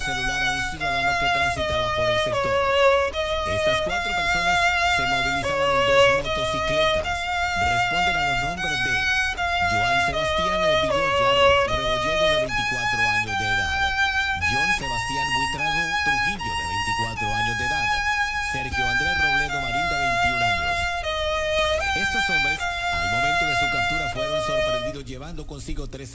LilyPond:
\new Staff \with { instrumentName = "violin" } { \time 4/4 \tempo 4 = 77 fis''4 f''4 dis''4 cis''4 | dis''4 f''2 cis''4 | dis''4 f''2 fis''4 | f''4 dis''4 cis''4 dis''4 |
gis''4 g''4. gis''8 ais''4 | gis''4 ais''4 gis''2 | g''4 f''2 dis''4 | g''4 f''2 dis''4 | }